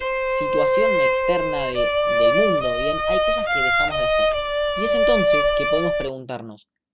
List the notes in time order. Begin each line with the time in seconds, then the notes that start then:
0.00 C5
1.74 D5
2.60 D#5
3.46 F5
3.91 D#5
4.33 D5